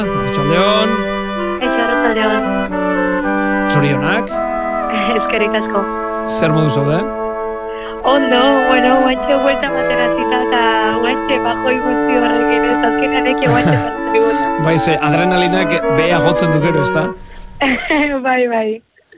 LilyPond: <<
  \new Staff \with { instrumentName = "flute" } { \time 4/4 \tempo 4 = 112 d''2. e''4~ | e''4 d''8 c''8 b'2 | e''4 d''4 cis''2~ | cis''2. e''4 |
fis''4 e''4 d''4 cis''4~ | cis''2 fis''2~ | fis''2 a''4. g''8 | fis''4 e''4 d''4 cis''4 | }
  \new Staff \with { instrumentName = "oboe" } { \time 4/4 b'2. g'4 | c''8 b'8 a'4 g'2 | e'1~ | e'2. a'4~ |
a'4 b'4 gis'4 a'4~ | a'1~ | a'1~ | a'4 b'8 cis''8 fis'8 gis'8 ais'4 | }
  \new Staff \with { instrumentName = "clarinet" } { \time 4/4 g'2~ g'8 f'8 e'8 d'8 | c'4 d'2. | b2 a2~ | a2. e'8 cis'8 |
d'8 cis'8 b4 e'2~ | e'2 d'2~ | d'2 e'8 d'8 e'4 | d'4. cis'8 d'8 e'8 fis'4 | }
  \new Staff \with { instrumentName = "bassoon" } { \time 4/4 g2. c'8 b8 | a8 g8 fis4 g2 | gis2 a2~ | a2. cis'8 a8 |
d'4 gis4 e4 a4~ | a4 a,4 d2~ | d4 d'4 cis'2 | d'4 gis8 ais8 b4 fis4 | }
>>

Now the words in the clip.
arratsaldeon. Eixo, arratzaldeon. Zorionak? Eskerrik asko. Zer modu zaude? Ondo, bueno, guantxe vuelta maten azita eta guantxe bajoi guzti horrekin, ez azkenean eki guantxe perri zaiguta. bai, ze adrenalinak beha jotzen du gero, ez da? bai, bai.